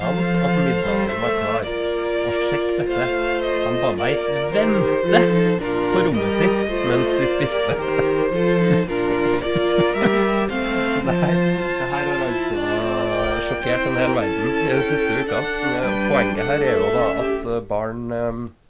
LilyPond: <<
  \new Staff \with { instrumentName = "violin" } { \time 4/4 \tempo 4 = 110 f''2 e''4 d''4~ | d''4~ d''16 f''4 dis''4 d''8.~ | d''16 c''2 ais'4 dis''8.~ | dis''4~ dis''16 d''4 c''4.~ c''16~ |
c''16 ais'4 d''4 e''4 f''8.~ | f''16 a''2.~ a''8. | g''2 a''4 g''4 | fis''4 g''4 fis''8 e''4. | }
  \new Staff \with { instrumentName = "violin" } { \time 4/4 c''2. ais'4~ | ais'4~ ais'16 c''2 ais'8.~ | ais'4~ ais'16 a'4 f'4 ais'8.~ | ais'16 c''4. ais'4. a'8.~ |
a'16 f'4 ais'2 c''8.~ | c''2. d''4~ | d''4 c''8 ais'8 a'2~ | a'4 b'4 a'4. g'8 | }
  \new Staff \with { instrumentName = "viola" } { \time 4/4 a'2. f'4~ | f'1~ | f'16 g'4 f'8 dis'8 d'4 g'8.~ | g'16 f'4. g'16 gis'16 g'4 f'8 dis'16~ |
dis'16 d'4 f'4 g'4 c'8.~ | c'16 f'2.~ f'8.~ | f'4 e'2. | d'2. cis'4 | }
  \new Staff \with { instrumentName = "cello" } { \time 4/4 f4. g8 a4 ais4~ | ais4~ ais16 a2 ais8.~ | ais16 dis4 f4 ais,4 g8.~ | g16 a4 ais4 dis4 f8.~ |
f16 ais,4 ais4 g4 a8.~ | a16 f4 f'4~ f'16 e'8 d'8 c'8 | ais4 c'4 cis'2 | d'4 g4 a2 | }
>>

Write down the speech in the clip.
hans at middagen var klar. Og sjekk dette. Han ba meg vente på rommet sitt mens de spiste. Så det her, det her, har altså sjokkert en hel verden i den siste uka. Poenget her er jo da at barn